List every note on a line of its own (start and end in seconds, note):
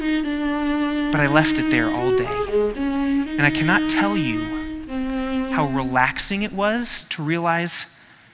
0.00 0.23 D#4
0.23 1.23 D4
1.23 1.98 D#4
1.98 2.23 F#4
2.25 2.48 G#4
2.48 2.73 G#3
2.75 3.25 C#4
3.25 4.87 D#4
4.87 6.00 C4